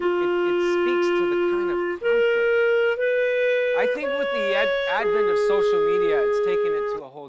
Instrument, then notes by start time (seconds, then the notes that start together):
clarinet
0.00 F4
2.00 A#4
2.97 B4
4.01 C#5
5.00 G#4